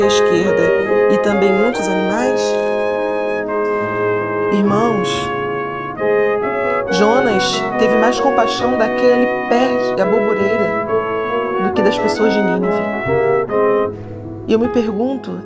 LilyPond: <<
  \new Staff \with { instrumentName = "trumpet" } { \time 4/4 \tempo 4 = 138 dis''2. f''4 | g''4 gis''2. | c''2~ c''8. cis''4~ cis''16~ | cis''4.~ cis''16 dis''4 e''4 fis''16~ |
fis''4~ fis''16 e''8 dis''4 cis''4 dis''16~ | dis''2. e''4~ | e''4 cis''2 d''8 e''8 | fis''4 e''2 dis''4 | }
  \new Staff \with { instrumentName = "horn" } { \time 4/4 c''4 cis''4 c''4 cis''8 c''8 | ais'4 c''2. | gis'1~ | gis'4.~ gis'16 c''4 cis''4~ cis''16~ |
cis''8. b'8 ais'8 b'4 cis''4 b'16~ | b'1~ | b'4 a'4 fis'4. gis'8 | a'8 gis'4. g'4 gis'4 | }
  \new Staff \with { instrumentName = "trombone" } { \time 4/4 gis'4 ais'4 gis'2 | dis'1~ | dis'2~ dis'8. f'4~ f'16~ | f'4.~ f'16 gis'2 cis'16~ |
cis'8. fis'2.~ fis'16~ | fis'2. e'4~ | e'2~ e'8 fis'8 d'4 | dis'4 gis4 ais4 c'4 | }
  \new Staff \with { instrumentName = "tuba" } { \time 4/4 gis4. g8 gis4 cis'4 | dis'4 gis2.~ | gis2~ gis8. cis4~ cis16~ | cis4.~ cis16 gis4 cis'8 b8 ais16~ |
ais16 gis8 fis4 b4 ais4 b16~ | b2. gis4~ | gis4 a4 ais4 b4 | c'4 cis'4 cis4 gis4 | }
>>